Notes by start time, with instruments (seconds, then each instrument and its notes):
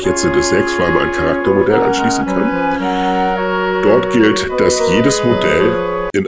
0.00 bassoon C#3, clarinet F4, oboe G#4
0.07 flute C#5
1.16 bassoon C#4
1.42 bassoon B3
1.67 bassoon A#3, clarinet C#4, oboe A#4, flute F#5
1.96 bassoon G#3
2.24 bassoon F#3, oboe B4, flute G#5
2.51 bassoon F3
2.79 bassoon F#3, oboe A#4, flute F#5
3.33 clarinet F#4, flute C#5
4.48 bassoon B3, oboe B4, flute D#5
4.77 bassoon A#3
5.03 bassoon G#3, clarinet G#4
5.28 bassoon F#3
5.56 bassoon F3, flute C#5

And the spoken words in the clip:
jetzt sind es sechs, weil man ein Charaktermodell anschließen kann. Dort gilt, dass jedes Modell in